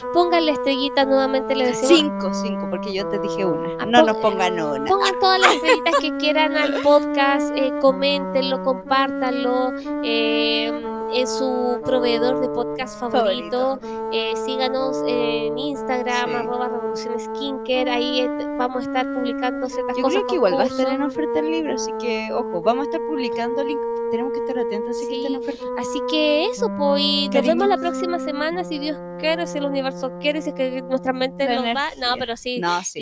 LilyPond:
\new Staff \with { instrumentName = "bassoon" } { \time 4/4 \tempo 4 = 61 b4 a4 g4 e4 | a4 b4 cis'4 d'4 | fis4 cis'4 d'4 a4 | d4 gis4 a4 d4 |
a2 d'4 cis'4 | b4 c'8 ais8 a4 ais4~ | ais2 b4 g4 | c'4 f2. | }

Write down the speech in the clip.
Pónganle estrellita nuevamente, le decimos. Cinco, cinco, porque yo antes dije una. Ah, No nos pongan una. Pongan todas las estrellitas que quieran al podcast, eh, coméntenlo, compártanlo eh, en su proveedor de podcast favorito. Favorito. eh, síganos en Instagram, Sí. arroba Revolución Skincare. Ahí eh, vamos a estar publicando ciertas Yo cosas. creo que igual va a estar en oferta el libro, así que, ojo, vamos a estar publicando link. Tenemos que estar atentos, así que está en oferta. Así que eso, pues, y nos vemos la próxima semana, si Dios quiere, si el universo quiere, si es que nuestra mente La nos va. No, pero sí, No, sí.